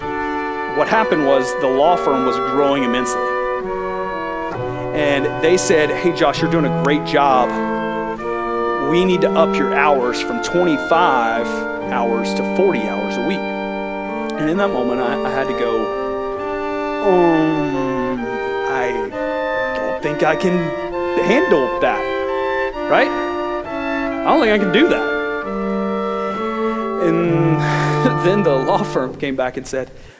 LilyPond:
<<
  \new Staff \with { instrumentName = "oboe" } { \time 4/4 \tempo 4 = 66 d''2 e''4 d''4 | cis''4 b'2. | c''4 d''4 e''4 f''4~ | f''4 g''2. |
ais''2 a''2 | g''4 a''4 ais''4 a''4 | g''8 a''8 ais''4 a''8 g''8 f''4 | e''2 d''2 | }
  \new Staff \with { instrumentName = "saxophone" } { \time 4/4 a'4 b'4 cis''4 b'4 | ais'4 fis'2 gis'4 | a'4 ais'2 a'4 | ais'2.~ ais'8. dis''16 |
d''2.~ d''8 c''8 | ais'4 dis''4 d''4 c''4~ | c''4 d''4 e''4 d''4~ | d''4 cis''4 a'2 | }
  \new Staff \with { instrumentName = "horn" } { \time 4/4 fis'2 g'4 fis'4~ | fis'8 e'8 d'2 e'4~ | e'4 f'4 g'4 f'8 dis'8 | d'1 |
g'2. fis'4 | g'4 c''4 f'2 | g'4 f'4 e'4 a'4 | ais'4 a'8 g'8 f'2 | }
  \new Staff \with { instrumentName = "double bass" } { \time 4/4 d'4 b4 ais4 b4 | fis4 b,2 e4 | a4 ais4 g4 d'8 c'8 | ais8 a8 g2~ g8 a8 |
ais8 a8 ais8 c'8 d'2 | dis'4 d'8 c'8 d'8 e'8 f'4 | e'4 d'4 cis'4 d'4 | g4 a4 d2 | }
>>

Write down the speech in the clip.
what happened was the law firm was growing immensely and they said, Hey, Josh, you're doing a great job. We need to up your hours from 25 hours to 40 hours a week. And in that moment, I, I had to go, um, I don't think I can handle that, right? I don't think I can do that. And then the law firm came back and said,